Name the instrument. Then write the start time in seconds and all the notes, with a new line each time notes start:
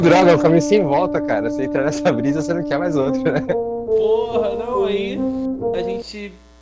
tuba
0.00 D4
3.04 C4
3.47 A#3
3.86 A3
4.31 A#3
4.73 G3
5.16 C4
5.60 A#3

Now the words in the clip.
droga, é um caminho sem volta, cara. Você entra nessa brisa, você não quer mais outra, né? Porra, não, aí a gente